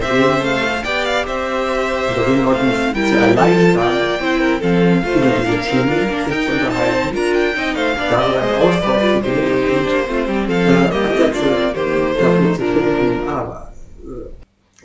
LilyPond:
<<
  \new Staff \with { instrumentName = "violin" } { \time 4/4 \tempo 4 = 143 e''4 f''4 g''8 f''8 e''4~ | e''2 f''4 g''4 | a''4 g''2 f''4~ | f''2. g''4 |
a''4 ais''8 g''4 f''4 dis''8~ | dis''8 d''4. c''2~ | c''4 f''4 dis''4 d''4 | c''2 ais'2 | }
  \new Staff \with { instrumentName = "violin" } { \time 4/4 c''2 d''4 c''4~ | c''2. ais'4 | a'4 d''4 c''8 ais'8 a'4 | c''4 ais'2. |
c''4 ais'4 dis''8 c''8 d''4 | c''4 b'4 g'2 | f'8 g'8 a'4 g'4 f'4 | g'4 f'8 dis'8 d'2 | }
  \new Staff \with { instrumentName = "viola" } { \time 4/4 g'4 a'4 g'2~ | g'2 c'4 e'4 | f'2 e'4 c'4 | f'8 dis'8 d'8 dis'8 f'8 d'8 dis'4~ |
dis'4 f'4 dis'4 d'8 g'8 | gis'4 g'8 f'8 dis'4. d'8 | c'2 ais8 c'8 d'8 c'8 | ais4 a4 f2 | }
  \new Staff \with { instrumentName = "cello" } { \time 4/4 c'4 a4 b4 c'4~ | c'4 ais4 a4 g4 | f4 ais4 c'4 f4 | a4 ais8 c'8 d'8 ais8 dis'8 d'8 |
c'4 d'4 c'8 a8 b8 c'8 | gis8 f8 g4 c4 c'8 ais8 | a8 g8 f4 g8 a8 ais4 | dis4 f4 ais,2 | }
>>